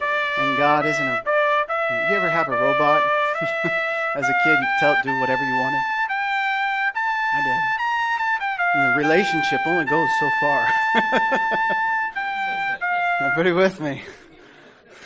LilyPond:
\new Staff \with { instrumentName = "trumpet" } { \time 4/4 \tempo 4 = 143 d''2 e''4 d''4 | e''2 d''2 | e''2 f''4 g''4 | a''2~ a''8 g''4.~ |
g''8 a''2 ais''4 a''8 | g''8 f''4 g''2 a''8~ | a''1~ | a''4 g''4. f''4. | }